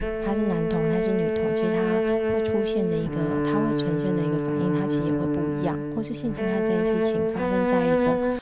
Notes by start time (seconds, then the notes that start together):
0.00 A3
3.06 D3
6.36 A3
7.37 B3